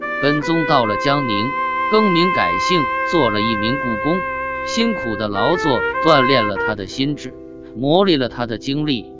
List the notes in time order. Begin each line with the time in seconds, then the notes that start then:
0.00 D5
0.41 B4
0.82 C5
5.34 A#4
5.53 A4
5.73 A#4
5.93 C5
6.55 A#4